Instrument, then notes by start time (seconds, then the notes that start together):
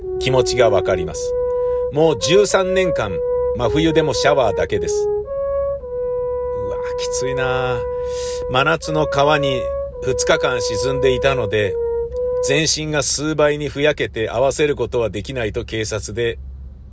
horn
0.00 F#4
1.11 B4
1.94 A#4
2.19 C5
2.48 C#5
3.04 B4
3.60 G#4
3.84 A#4
4.11 B4
4.40 A#4
4.69 G#4
5.24 C#5
5.79 B4
8.80 C#5
9.92 B4
11.57 A#4
12.11 B4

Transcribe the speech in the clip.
気持ちがわかります。もう13年間、真冬でもシャワーだけです。うわ、きついな 真夏の川に2日間沈んでいたので、全身が数倍にふやけて合わせることはできないと警察で